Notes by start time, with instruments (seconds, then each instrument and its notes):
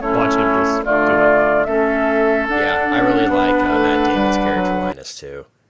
0.00 bassoon A3, clarinet C#4, oboe E4, flute C#5
0.83 bassoon D3, clarinet A3, oboe F4, flute D5
1.64 bassoon A3, clarinet C#4, oboe A4, flute E5
2.48 bassoon D4, clarinet D4, flute F#5
2.90 bassoon C#4
3.28 bassoon B3, oboe B4
3.69 bassoon A3
4.14 bassoon G3
4.54 bassoon F#3